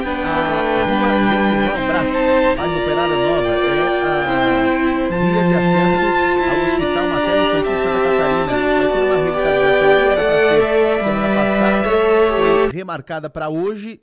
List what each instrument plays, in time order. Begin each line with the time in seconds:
0.00 cello B3, viola D4, violin B4 G5
0.45 cello A3
0.88 cello G3
1.71 cello C4, viola D#4, violin C5
2.13 violin A5
2.56 cello A#3, viola F4, violin D5 A#5
3.43 violin G5
4.25 cello C4, viola E4, violin C5
5.09 cello F3, viola F4, violin A5
5.96 cello F4
6.39 cello E4
6.78 cello D4, violin D5 A#5
7.22 viola G4
7.63 cello C4, violin E5 A5
8.47 cello D4, viola F#4, violin D5
8.90 cello B3
9.33 viola G4, violin G5
10.16 cello A3, viola A4, violin F#5
10.60 violin E5
10.99 cello G3, viola B4
11.84 cello A3, viola A4, violin C#5
12.29 viola G4